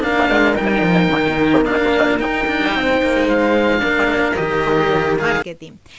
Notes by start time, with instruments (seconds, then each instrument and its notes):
0.00 cello A#3 D4, horn A#4, oboe F5
0.30 cello G#3
0.56 cello G3 D#4, oboe G5
0.81 cello F3
1.11 cello D#3
1.65 cello A#3 D4, oboe F5
2.18 cello D#4, oboe G5
2.46 cello D4
2.74 cello C4, horn C5
3.02 cello A#3
3.27 cello G#3, oboe F5
3.78 cello A#3 D4, horn A#4
4.35 cello D#3 G4, oboe D#5
5.18 cello G#4, oboe F5